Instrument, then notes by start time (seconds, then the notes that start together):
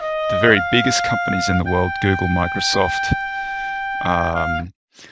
clarinet
0.00 D#5
0.53 F5
1.64 G5
4.33 F5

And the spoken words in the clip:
the very biggest companies in the world, Google, Microsoft, um,